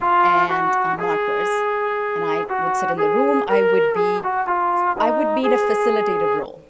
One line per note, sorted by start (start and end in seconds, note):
0.00 0.49 F4
0.49 0.98 F#4
0.99 2.47 G#4
2.48 2.97 F#4
2.97 3.47 G#4
3.48 3.95 A#4
3.95 4.19 G#4
4.23 4.47 F#4
4.47 4.97 F4
4.97 5.43 D#4
5.43 6.42 G#4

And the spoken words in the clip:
and uh, markers. And I would sit in the room. I would be I would be in a facilitative role.